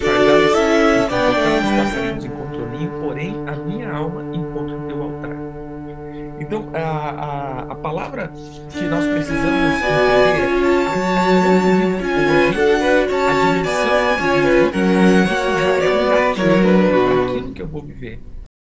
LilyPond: <<
  \new Staff \with { instrumentName = "violin" } { \time 4/4 \tempo 4 = 110 d''4 e''4 g''2 | fis''1~ | fis''1~ | fis''1~ |
fis''4 gis''2~ gis''8 a''8~ | a''2 gis''4 fis''4 | a''4 gis''2 fis''4~ | fis''4 d''4 cis''8 b'4. | }
  \new Staff \with { instrumentName = "violin" } { \time 4/4 a'2 d''4 b'8 a'8~ | a'1~ | a'1~ | a'1~ |
a'2 d''4 cis''4~ | cis''2~ cis''8 b'8 a'8 b'8 | cis''4 d''4 cis''8 b'8 ais'4 | cis''4. b'8 ais'4 fis'4 | }
  \new Staff \with { instrumentName = "viola" } { \time 4/4 fis'4 e'4 d'4. cis'8 | d'1~ | d'1~ | d'1~ |
d'4 e'4 fis'4 f'4 | fis'2 f'4 fis'4~ | fis'2 f'4 cis'4 | fis'2 e'8 d'4. | }
  \new Staff \with { instrumentName = "cello" } { \time 4/4 d'4 cis'4 b8 a8 g8 a8 | d1~ | d1~ | d1 |
d'4 cis'4 b4 cis'4 | fis2 cis'4 d'4 | cis'4 b4 cis'4 fis4 | ais4 b4 fis4 b,4 | }
>>